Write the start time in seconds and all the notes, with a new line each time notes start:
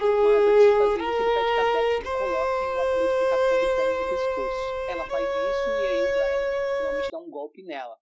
0.00 G#4
0.99 A#4
2.04 C5
5.08 C#5